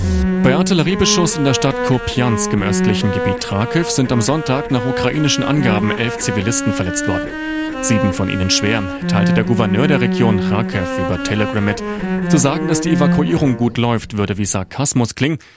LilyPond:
\new Staff \with { instrumentName = "cello" } { \time 4/4 \tempo 4 = 140 fis2 gis4 ais4 | b8 ais8 gis4 fis4 b4 | ais4. gis8 ais4 b4 | cis'4 fis8 gis8 ais8 b8 cis'4 |
d'4 dis'4 c'4 cis'4~ | cis'4 f4 fis2~ | fis4 c'4 cis'8 c'8 ais8 gis8 | fis8 f8 dis4 f4 ais,4 | }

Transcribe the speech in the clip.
Bei Artilleriebeschuss in der Stadt Kopiansk im östlichen Gebiet Trakiw sind am Sonntag nach ukrainischen Angaben elf Zivilisten verletzt worden. Sieben von ihnen schwer, teilte der Gouverneur der Region Kharkiv über Telegram mit. Zu sagen, dass die Evakuierung gut läuft, würde wie Sarkasmus klingen,